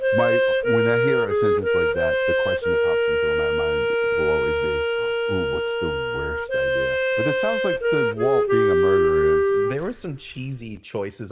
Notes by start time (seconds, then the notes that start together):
0.00 C5
0.63 A#4
1.27 G#4
1.62 A#4
1.94 C5
2.61 A#4
6.49 C5
7.80 A#4
8.16 G#4
8.47 G4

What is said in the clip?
my when I hear a sentence like that, the question that pops into my mind will always be, "Ooh, what's the worst idea?" But this sounds like the Walt being a murderer is there were some cheesy choices